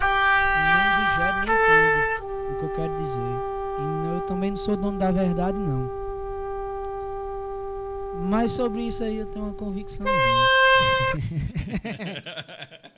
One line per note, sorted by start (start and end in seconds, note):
0.00 1.46 G4
1.47 2.20 A4
2.20 10.05 G4
10.05 11.15 C5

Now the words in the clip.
não digere nem entende o que eu quero dizer. E eu também não sou dono da verdade, não. Mas sobre isso aí eu tenho uma convicçãozinha.